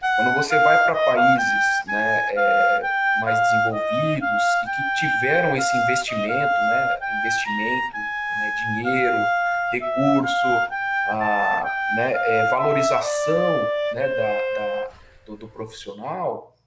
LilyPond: \new Staff \with { instrumentName = "clarinet" } { \time 4/4 \tempo 4 = 129 fis''4 f''4 dis''8 f''8 g''4 | gis''4 f''4 g''4 f''4 | dis''4 f''4 g''2 | f''4 dis''8 f''4. g''4 |
ais''4 gis''2 f''4~ | f''4 e''4 f''4 g''4 | a''4 g''4 f''4 e''4 | d''2 c''2 | }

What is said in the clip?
Quando você vai para países né, é, mais desenvolvidos e que tiveram esse investimento, né, investimento, né, dinheiro, recurso, a né, é, valorização né, da, da do, do, profissional,